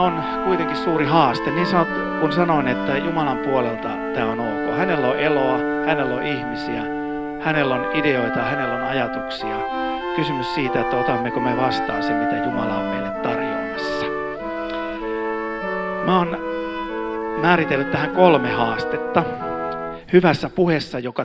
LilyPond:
<<
  \new Staff \with { instrumentName = "flute" } { \time 4/4 \tempo 4 = 96 a'4. b'8 c''4 d''4 | e''2. fis''4~ | fis''1 | d''4 e''2 g''4 |
a''4 g''4 a''8 g''8 f''4 | e''2 d''4 e''4 | cis''4 d''4 b'4 cis''4~ | cis''8 b'8 a'4 b'4 gis'4 | }
  \new Staff \with { instrumentName = "oboe" } { \time 4/4 e'2 a'2 | b'4 a'2.~ | a'1 | g'2. c''4~ |
c''4 d''4 a'2 | b'4 a'2 b'4 | a'2 b'4. a'8 | gis'4 fis'2 e'4 | }
  \new Staff \with { instrumentName = "clarinet" } { \time 4/4 c'4. d'8 e'4 d'4~ | d'2 cis'4 d'4~ | d'1~ | d'4 c'2 g'8 e'8 |
f'2 e'4 d'4~ | d'4 cis'4 fis'4 e'4~ | e'4 fis'4 e'2 | cis'2 b2 | }
  \new Staff \with { instrumentName = "bassoon" } { \time 4/4 a2~ a8 g8 fis4 | g4 a2 d4~ | d1 | b4 c'2 e'8 c'8 |
f'4 b4 cis'4 d'4 | g4 a4 d4 gis4 | a4 fis4 gis4 a4 | f4 fis8 e8 dis4 e4 | }
>>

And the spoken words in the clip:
on kuitenkin suuri haaste. Niin sanot, kun sanoin, että Jumalan puolelta tämä on ok. Hänellä on eloa, hänellä on ihmisiä, hänellä on ideoita, hänellä on ajatuksia. Kysymys siitä, että otammeko me vastaan se, mitä Jumala on meille tarjoamassa. Mä oon määritellyt tähän kolme haastetta. Hyvässä puheessa, joka